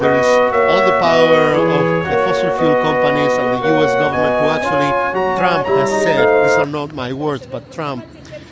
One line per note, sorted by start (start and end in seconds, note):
0.00 0.51 B3
0.00 1.54 F#4
0.00 0.51 B4
0.00 0.51 D#5
0.51 1.02 A#3
0.51 1.02 C#5
0.51 1.03 E5
1.02 1.52 B3
1.02 2.05 B4
1.02 1.53 D#5
1.52 2.04 E3
1.52 2.04 G#4
1.52 2.56 C#5
2.04 2.59 A#3
2.04 4.60 F#4
2.11 2.57 C#5
2.57 3.60 B3
2.57 3.60 B4
2.57 3.60 D#5
3.60 4.12 A#3
3.60 4.11 C#5
3.60 4.12 F#5
4.11 4.61 B3
4.11 4.60 D#5
4.11 5.14 G#5
4.60 5.12 C#4
4.60 5.13 F4
4.60 6.14 C#5
5.12 5.64 F#3
5.12 5.64 F#4
5.12 5.37 A#5
5.37 5.63 G#5
5.64 6.15 G3
5.64 5.90 E4
5.64 6.15 A#5
5.90 6.64 D#4
6.15 6.64 A3
6.15 6.64 C5
6.15 6.64 F5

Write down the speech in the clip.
There is all the power of the fossil fuel companies and the US government, who actually Trump has said, these are not my words, but Trump